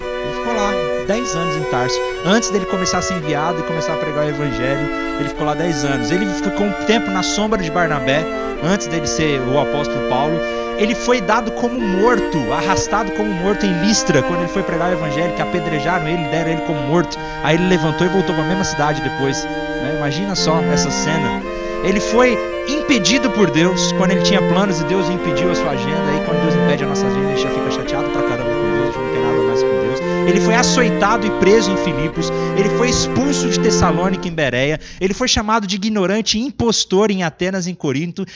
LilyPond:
<<
  \new Staff \with { instrumentName = "violin" } { \time 4/4 \tempo 4 = 56 d''4 fis''4. e''8 d''4 | e''4 fis''4 f''4 e''4 | d''2. ais''4 | g''2 f''2 |
g''2. f''4 | dis''4 d''4 c''4 ais'8 c''8 | d''4 dis''4 d''4 c''4~ | c''4 ais'4 c''4 a'4 | }
  \new Staff \with { instrumentName = "violin" } { \time 4/4 b'4 cis''8 b'8 cis''4 b'4 | a'2.~ a'8. g'16 | f'2. ais'4~ | ais'4 c''2 ais'4~ |
ais'2. a'8 ais'8 | c''4. ais'4 a'8 f'4 | ais'8 a'8 g'4 f'8 ais'4. | a'4 f'4 g'4 f'4 | }
  \new Staff \with { instrumentName = "viola" } { \time 4/4 fis'1 | e'4 d'2 c'4 | ais2. f'8 d'8 | dis'2. d'4 |
dis'2 d'4 c'4 | f'2. d'8 c'8 | ais4. c'8 d'8 f'8 g'4 | f'8 dis'8 d'4 c'2 | }
  \new Staff \with { instrumentName = "cello" } { \time 4/4 b4 ais2 b4 | cis'4 d'2 a4 | ais2. d'8 ais8 | dis'8 d'8 c'8 ais8 gis4 ais4 |
dis2. f8 g8 | a4 ais4 f4 ais8 a8 | g8 f8 g8 a8 ais8 d8 dis8 c8 | f4 ais,4 e4 f4 | }
>>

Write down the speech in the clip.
Ele ficou lá 10 anos em Tarso. Antes dele começar a ser enviado e começar a pregar o evangelho, ele ficou lá 10 anos. Ele ficou um tempo na sombra de Barnabé, antes dele ser o apóstolo Paulo. Ele foi dado como morto, arrastado como morto em Listra, quando ele foi pregar o evangelho, que apedrejaram ele, deram ele como morto. Aí ele levantou e voltou para a mesma cidade depois. Né? Imagina só essa cena. Ele foi impedido por Deus quando ele tinha planos e Deus impediu a sua agenda. Aí, quando Deus impede a nossa agenda, a gente já fica chateado pra caramba com Deus, a gente não quer nada mais com Deus. Ele foi açoitado e preso em Filipos. Ele foi expulso de Tessalônica em Bereia. Ele foi chamado de ignorante e impostor em Atenas em Corinto.